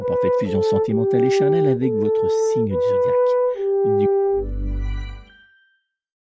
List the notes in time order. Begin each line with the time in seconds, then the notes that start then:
0.00 B4
0.45 A4
0.88 G4
1.80 A4
2.69 B4
3.55 G4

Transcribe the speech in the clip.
en parfaite fusion sentimentale et charnelle avec votre signe du zodiaque.